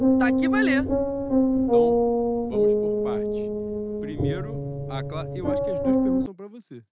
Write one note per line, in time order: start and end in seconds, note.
0.00 0.83 C4
0.88 1.30 C#4
1.30 1.68 C4
1.68 2.51 A#3
2.51 4.18 G#3
4.18 5.43 C#3
5.44 5.84 C#4
5.84 6.25 C4